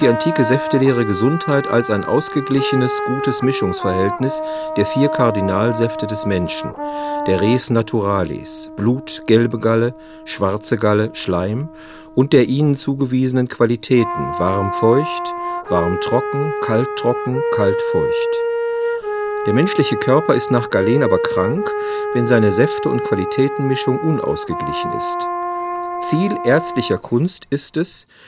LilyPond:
\new Staff \with { instrumentName = "trombone" } { \time 4/4 \tempo 4 = 71 dis'4 g'2 gis'4 | g'8 f'8 dis'2. | d'4 dis'2.~ | dis'1~ |
dis'8 f'2 gis'4.~ | gis'8 ais'2 gis'4.~ | gis'8 ais'4 gis'2~ gis'8~ | gis'4 f'2. | }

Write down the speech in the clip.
die antike Säftelehre Gesundheit als ein ausgeglichenes, gutes Mischungsverhältnis der vier Kardinalsäfte des Menschen, der Res naturalis, Blut, gelbe Galle, schwarze Galle, Schleim und der ihnen zugewiesenen Qualitäten warm-feucht, warm-trocken, kalt-trocken, kalt-feucht. Der menschliche Körper ist nach Galen aber krank, wenn seine Säfte- und Qualitätenmischung unausgeglichen ist. Ziel ärztlicher Kunst ist es,